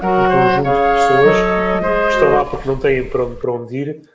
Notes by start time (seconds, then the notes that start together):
0.00 F#3 F#4 A#4 F#5
0.29 C5
0.63 C#3 G#4 C#5 F5
1.22 F#3 A4 D#5
1.80 G#3 G#4 C5
2.12 F#4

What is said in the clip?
um conjunto de pessoas que estão lá porque não têm para onde, para onde ir,